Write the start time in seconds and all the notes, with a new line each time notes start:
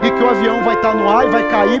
0.00 C4 E4 G4 C5
0.59 F4 A4
0.90 E4
1.17 D4 D5
1.50 B4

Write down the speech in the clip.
e que o avião vai estar no ar e vai cair